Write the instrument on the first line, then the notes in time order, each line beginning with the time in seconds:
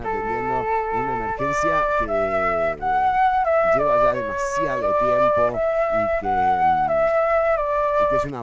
flute
0.03 A4
1.38 D5
2.07 E5
2.79 F#5
3.45 E5
3.78 D5
4.13 C#5
4.81 D5
5.52 E5
6.22 F#5
6.88 E5
7.56 D5